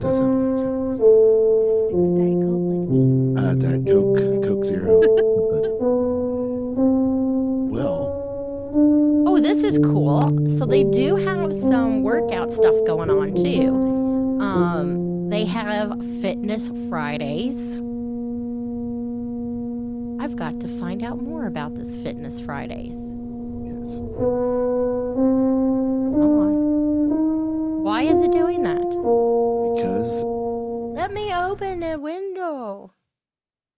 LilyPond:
\new Staff \with { instrumentName = "tuba" } { \time 4/4 \tempo 4 = 62 c'4 a4 f4 c4 | g4 a4 b4 c'4 | cis'4 d'4 d4 g4 | c'8 ais8 a8 g16 f16 c'4 f4 |
ais1~ | ais1~ | ais4 b4 c'4 d'4 | dis'4 f'4 ais2 | }